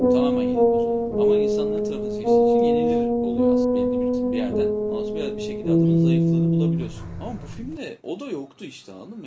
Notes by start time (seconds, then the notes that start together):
0.00 B3
0.55 A#3
1.12 G#3
2.24 A#3
3.37 B3
4.52 G#3
5.64 E3